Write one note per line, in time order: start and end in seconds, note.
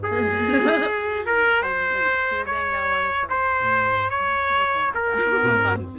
0.02 1.26 G#4
1.26 1.62 A#4
1.62 2.44 C5
2.45 3.28 C#5
3.29 4.09 C5
4.09 4.92 C#5
4.94 5.76 A#4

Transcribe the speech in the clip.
うん。あの何？終電が終わるとうん。あれ静かみたいな感じ。